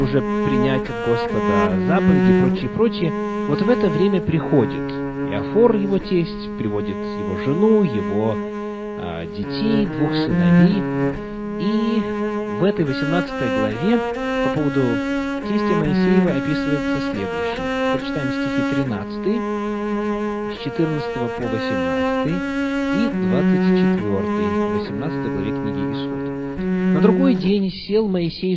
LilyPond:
\new Staff \with { instrumentName = "cello" } { \time 4/4 \tempo 4 = 70 gis4 ais8 gis8 fis4 gis4~ | gis4 cis2 gis4~ | gis2. cis8 dis8 | f8 cis8 gis2 cis'8 c'8 |
ais8 c'8 cis'4 gis8 fis8 cis'4 | ais8 c'8 cis'4 gis2 | ais4 c'4 cis'4 fis4 | gis4 cis2 fis4 | }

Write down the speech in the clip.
уже принять от Господа заповеди и прочее, прочее, вот в это время приходит Иофор, его тесть, приводит его жену, его а, детей, двух сыновей. И в этой 18 главе по поводу тестя Моисеева описывается следующее. Прочитаем стихи 13, с 14 по 18 и 24, 18 главе книги «Исход». На другой день сел Моисей